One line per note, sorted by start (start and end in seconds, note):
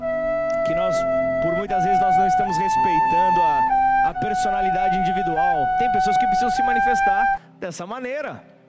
0.00 1.64 E5
1.64 2.45 F#5
2.45 3.69 A5
3.69 4.10 G5
4.12 5.35 F#5
5.35 5.53 G5
5.53 6.54 F#5
6.54 7.36 G5